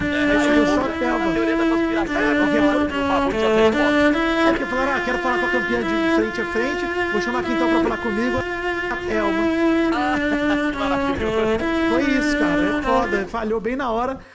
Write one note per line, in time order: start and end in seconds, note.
0.00 0.81 D4
0.81 2.06 E4
2.07 2.89 D4
2.89 3.31 C#4
3.31 3.72 A3
3.72 4.13 D4
4.13 4.54 E4
4.56 5.80 F4
5.81 6.21 E4
6.21 7.43 F4
7.43 7.85 E4
7.88 9.11 F4
9.11 9.93 E4
9.93 10.73 D4
10.73 11.15 C#4
11.18 11.59 A3
11.59 12.00 E4
12.00 12.83 D4
12.83 13.02 C4
13.02 13.23 F4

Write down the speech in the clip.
É, aí aí saiu só a Thelma. teoria da conspiração. É, É, igual porque falaram foi- que o Babu tinha as respostas. É porque falaram, ah, quero falar com a campeã de frente a frente. Vou chamar aqui então pra falar comigo a Thelma. Ah, que maravilhoso. Foi isso, cara. É foda. Falhou bem na hora.